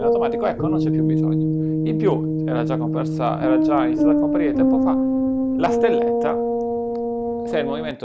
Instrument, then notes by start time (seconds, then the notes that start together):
tuba
0.00 A#3
0.59 D#3
3.39 D#4
3.97 D4
4.54 C4
5.64 A#3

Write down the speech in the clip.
in automatico, ecco non c'è più bisogno. In più era già, comparsa, era già iniziata a comparire tempo fa la stelletta se il movimento